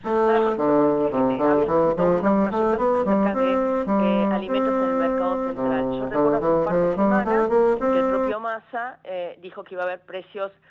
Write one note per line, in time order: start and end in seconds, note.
0.04 0.57 A3
0.57 1.11 D3
1.11 1.37 C3
1.37 1.65 D3
1.66 1.94 E3
1.96 2.21 F3
2.21 2.49 G3
2.51 2.77 A3
2.77 3.04 B3
3.04 3.32 G3
3.32 3.86 C4
3.86 4.41 G3
4.47 5.54 C4
5.54 6.10 C3
6.12 6.40 D3
6.40 6.67 E3
6.68 6.95 F3
6.95 7.23 G3
7.24 7.48 A3
7.48 7.76 A#3
7.80 8.33 C4